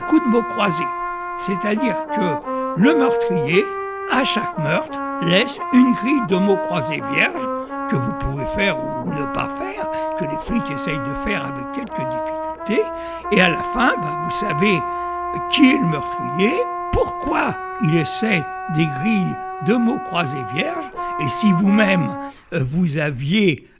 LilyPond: \new Staff \with { instrumentName = "trombone" } { \time 4/4 \tempo 4 = 86 f'2~ f'8 dis'8 d'8 c'8 | ais4 g'4 f'8 dis'8 cis'4 | f'4 dis'4 cis'8 c'8 cis'4 | dis'4 cis'4 dis'4 cis'4~ |
cis'4 dis'4 e'4 f'4~ | f'1~ | f'4 fis'2.~ | fis'2 f'4 cis'4 | }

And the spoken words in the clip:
coups de mots croisés. C'est-à-dire que le meurtrier, à chaque meurtre, laisse une grille de mots croisés vierges que vous pouvez faire ou ne pas faire, que les flics essayent de faire avec quelques difficultés. Et à la fin, bah, vous savez qui est le meurtrier, pourquoi il essaie des grilles de mots croisés vierges, et si vous-même euh, vous aviez